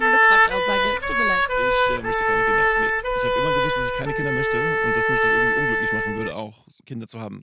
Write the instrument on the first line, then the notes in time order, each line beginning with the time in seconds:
oboe
0.00 A4
0.49 B4
1.01 C#5
1.48 B4
2.03 A4
3.03 B4
4.05 A4